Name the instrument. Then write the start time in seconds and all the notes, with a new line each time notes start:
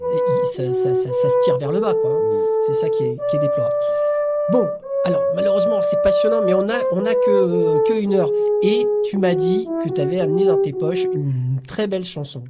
horn
0.00 B4
0.54 F#4
1.07 B4
1.61 A4
3.18 D5
4.82 C#5
5.35 D5
6.70 C5
6.97 B4
7.49 A4
8.05 G#4
9.13 F#4
9.65 E4
9.88 F#4
10.17 G4
10.72 F#4